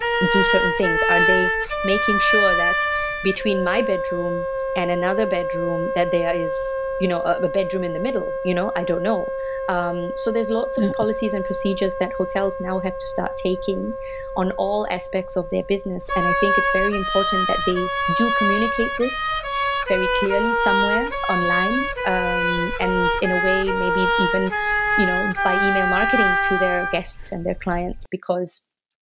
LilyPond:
\new Staff \with { instrumentName = "oboe" } { \time 4/4 \tempo 4 = 71 ais'4 a'4 d''2 | c''1~ | c''1~ | c''1~ |
c''2. cis''4 | dis''4 cis''4. dis''8 cis''8 b'8 | ais'4 cis''4 b'4 ais'8 gis'8 | ais'4 gis'4 g'2 | }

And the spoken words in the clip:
do certain things? Are they making sure that between my bedroom and another bedroom that there is you know, a, a bedroom in the middle. You know, I don't know. Um, so there's lots of yeah. policies and procedures that hotels now have to start taking on all aspects of their business, and I think it's very important that they do communicate this very clearly somewhere online um, and in a way maybe even you know by email marketing to their guests and their clients because